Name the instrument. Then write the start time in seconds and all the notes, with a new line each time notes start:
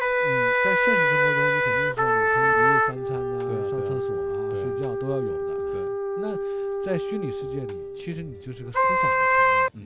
trumpet
0.00 B4
1.97 A4
2.92 G4
8.74 C5